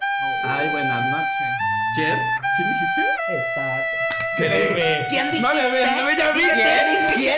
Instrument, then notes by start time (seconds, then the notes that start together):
trumpet
0.00 G5
1.59 A5
2.42 G5
3.17 E5
4.80 F#5
6.41 G5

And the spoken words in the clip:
Oh, Ay, buenas noches. ¿quién? ¿Quién dijiste? Está. Se le ve. ¿Quién No le ve, dijiste? no ya viste. ¿Quién?